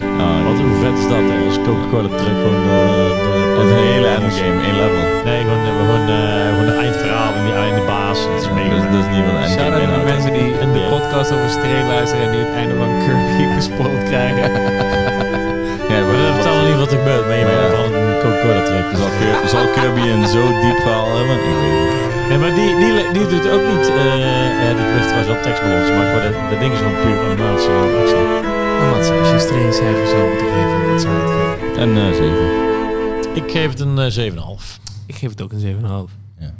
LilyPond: <<
  \new Staff \with { instrumentName = "violin" } { \time 4/4 \tempo 4 = 57 g'2 d''2 | e''4 fis''2. | e''2 fis''2 | a''4 g''2 a''4 |
e''4 f''4 g''4 a''4 | ais''4 a''4 g''4 a''8 g''8 | f''4 e''4 d''4 e''8 d''8 | c''4 b'8 cis''8 a'2 | }
  \new Staff \with { instrumentName = "violin" } { \time 4/4 d'2 a'4 b'4 | a'2. b'4~ | b'4 a'2.~ | a'4 b'2 d''4 |
cis''4 d''4 c''2~ | c''2~ c''8 ais'8 a'4~ | a'2 gis'8 a'8 b'4~ | b'8 a'4 gis'8 e'2 | }
  \new Staff \with { instrumentName = "viola" } { \time 4/4 b2 d'4 g'4 | cis'4 d'2.~ | d'4 cis'4 d'2~ | d'2~ d'8 e'8 fis'8 g'8 |
a'2 g'4 f'4 | g'4 f'4 g'4 e'4 | d'4 c'4 f'4 e'4~ | e'2 c'2 | }
  \new Staff \with { instrumentName = "cello" } { \time 4/4 g2 fis4 g4 | a4 d4 d'8 cis'8 b8 a8 | g4 a4 d2 | fis4 g2 d'4 |
a4 d'4 e'4 f'4 | e'4 f'4 c'4 cis'4 | d'4 a4 b8 a8 gis8 e8 | a4 e4 a2 | }
>>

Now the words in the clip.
Ah, Wat, hoe vet is dat, hè? Als Coca-Cola truck gewoon door, eh, door de Het is een hele endgame, één level. Nee, gewoon, gewoon, eh, gewoon een eindverhaal en die, en die baas. Het is Ja, mega dat, is- vet. dat is niet van een endgame Shout-out naar de mensen die de Endgame. podcast over Stray luisteren en nu het einde van Kirby gespoild krijgen. Ja, Maar dat wat- vertel nog niet wat er gebeurt. Maar je Maar ja. verandert een Coca-Cola truck. Zal, zal Kirby een zo diep verhaal hebben? Ik weet het niet. Nee, maar die, die, die doet ook niet... eh, ja, die geeft trouwens wel tekstballons. Maar gewoon dat, dat ding is gewoon puur animatie en actie. Maar Mats, als je Stray een cijfer zou moeten geven, wat zou je het geven? En eh 7. Ik geef het een eh, 7,5. Ik geef het ook een 7,5.